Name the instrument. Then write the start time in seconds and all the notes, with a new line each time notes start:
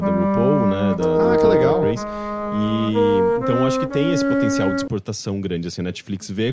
bassoon
0.00 G3
0.98 D#3
1.94 G#3
2.93 A#3
3.40 C4
3.88 C#4